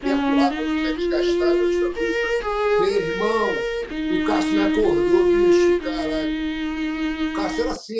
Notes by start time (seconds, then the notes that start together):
0.02 C#4
0.50 D#4
0.97 F4
1.96 A#4
2.41 G#4
2.89 A#4
3.90 D#4
4.83 F4
5.80 D#4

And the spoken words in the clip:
tempo lá para não ficar desgastado antes da luta. Meu irmão, o Cássio me acordou, bicho, caraca. O Cássio era assim,